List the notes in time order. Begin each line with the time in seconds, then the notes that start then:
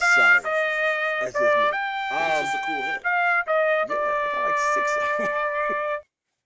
0.00 F5
0.44 D#5
1.34 D5
1.71 G5
3.03 F5
3.46 D#5
3.88 D5